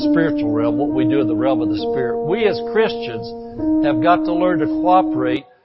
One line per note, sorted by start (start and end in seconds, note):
0.00 0.88 D4
0.88 1.77 D#4
1.78 3.57 A#3
3.58 5.36 D#4